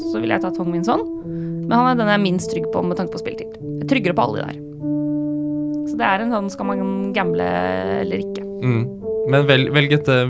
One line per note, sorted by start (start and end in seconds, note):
0.00 1.20 E4
1.21 2.40 E3
2.40 3.59 A3
3.59 4.79 D3
4.80 6.00 D4
6.01 6.61 C#4
6.62 7.20 B3
7.20 7.80 A3
7.81 9.01 G3
9.01 10.18 A3